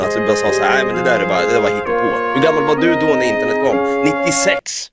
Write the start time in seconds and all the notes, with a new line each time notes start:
0.00 G#3 G#4 C5 D#5
0.46 G3
0.91 F3 F5
1.36 G#3
1.85 A#3 F4 C#5
2.31 A#4
2.75 C4 D#4 D#5
3.25 G#4
3.68 C#4 F5
4.17 C#5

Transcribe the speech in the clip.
Att du bara sa så här, nej men det där är bara, det där var hittepå. Hur gammal var du då när internet kom? 96?